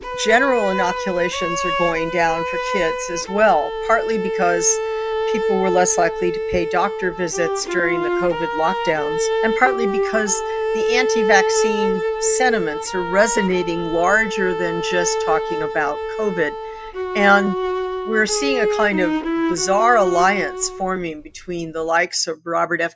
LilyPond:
\new Staff \with { instrumentName = "violin" } { \time 4/4 \tempo 4 = 92 b'2 cis''4 b'4~ | b'4 a'2.~ | a'2.~ a'16 g'8 f'16~ | f'8. ais'4 a'4 g'4 a'16~ |
a'2.~ a'8. ais'16~ | ais'8. a'2.~ a'16~ | a'2 fis'2 | gis'4 dis'8 e'8 fis'2 | }